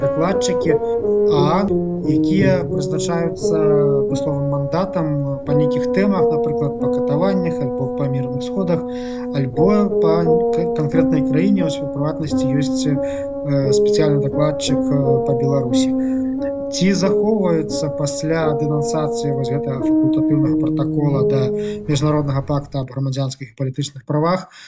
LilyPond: \new Staff \with { instrumentName = "tuba" } { \time 4/4 \tempo 4 = 88 cis'8 b8 ais8 gis8 fis8 f8 dis8 cis8 | fis4 gis4 cis'2 | b4 ais4 b2~ | b2 ais8 gis8 ais4 |
c'4 cis'4 c'4 cis'4 | gis4 cis'8 c'8 ais4 c'4 | cis'4 gis4 cis'4 ais4~ | ais4 dis'4 dis4 gis4 | }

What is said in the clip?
дакладчыкі а якія прызначаюцца адмысловым мандатам э, па нейкіх тэмах, напрыклад, па катаваннях альбо па мірных сходах, альбо па канкрэтнай краіне у прыватнасці ёсць э, спецыяльны дакладчык па Беларусі ці захоўваюцца пасля дэнансацыі вось гэтага факультатыўнага протакола да міжнароднага пакта аб грамадзянскіх і палітычных правах